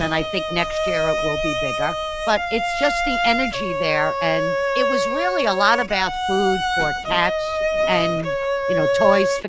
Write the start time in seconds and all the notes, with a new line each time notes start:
0.00 D#5
2.35 F5
3.52 C#5
5.89 F#5
7.04 D#5
8.24 C#5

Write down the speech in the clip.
And I think next year it will be bigger. But it's just the energy there. And it was really a lot about food for cats and, you know, toys for